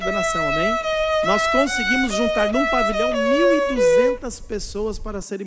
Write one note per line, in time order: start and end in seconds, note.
0.00 0.83 E5
0.83 1.24 D#5
1.24 1.66 E5
1.66 2.08 F#5
2.10 2.52 D#5
2.53 2.92 E5
2.92 3.13 D#5
3.13 3.75 C#5
3.75 4.17 B4